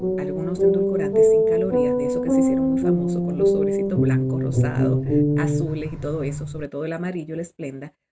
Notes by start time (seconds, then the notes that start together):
0.00 F#3
0.57 G3
1.12 A3
1.71 B3
2.26 C4
2.82 F3
3.38 G3
3.96 C3
4.55 B2
4.77 C3
5.08 D3